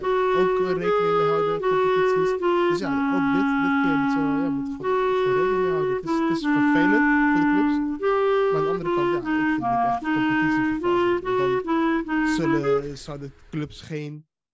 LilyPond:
\new Staff \with { instrumentName = "clarinet" } { \time 4/4 \tempo 4 = 150 fis'2 gis'2 | fis'2 f'4 cis'4~ | cis'1 | fis'2. e'4 |
d'1 | g'2 f'4 dis'4 | ais4 dis'2 f'4 | fis'4 e'4 dis'4 e'8 gis'8 | }